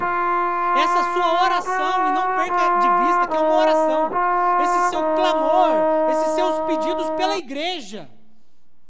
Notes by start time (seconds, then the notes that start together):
0.00 F4
1.65 F#4
2.48 F4
3.28 D#4
4.11 F4
4.92 D#4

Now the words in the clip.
Essa sua oração, e não perca de vista que é uma oração, esse seu clamor, esses seus pedidos pela igreja,